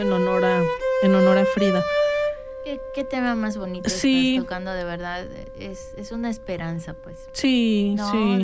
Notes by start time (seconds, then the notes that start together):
0.00 B4
0.79 C5
1.57 D5
2.35 C5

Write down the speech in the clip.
en honor a, en honor a Frida. ¿Qué, qué tema más bonito Sí. estás tocando, de verdad. Es, es una esperanza, pues. Sí, No, sí,